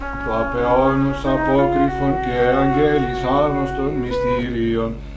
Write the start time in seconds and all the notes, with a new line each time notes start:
0.00 C#4
1.25 D#4
1.57 F4
1.87 F#4
4.09 B4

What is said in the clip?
Το απεώνος απόκριφων και αγγέλης άγνωστων μυστήριων.